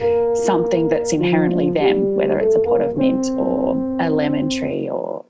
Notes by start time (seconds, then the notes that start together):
0.00 A#3
1.18 F3
1.79 G3
2.38 A3
2.65 A#3
2.97 C4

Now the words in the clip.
something that's inherently them, whether it's a pot of mint or a lemon tree, or